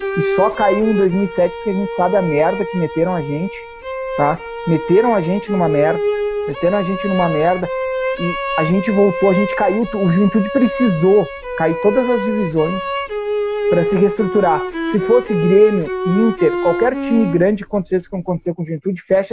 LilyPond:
\new Staff \with { instrumentName = "violin" } { \time 4/4 \tempo 4 = 110 g'4 c''8 gis'8 ais'2~ | ais'2. c''4 | ais'2 gis'2 | cis''2 c''4 cis''4 |
c''2 cis''2~ | cis''4 b'2 cis''4 | gis'2 fis'4 e'8 fis'8 | gis'4 fis'4 f'4 cis'4 | }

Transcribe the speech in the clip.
e só caiu em 2007 porque a gente sabe a merda que meteram a gente, tá? Meteram a gente numa merda, meteram a gente numa merda e a gente voltou, a gente caiu, o Juventude precisou cair todas as divisões para se reestruturar. Se fosse Grêmio, Inter, qualquer time grande que acontecesse como aconteceu com o Juventude, fecha